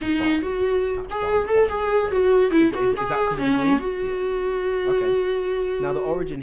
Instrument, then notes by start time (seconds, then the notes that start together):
viola
0.01 D#4
0.42 F#4
1.10 G#4
1.48 A4
1.68 G#4
2.11 F#4
2.50 E4
2.73 F#4
2.97 G#4
3.38 C#4
3.79 F#4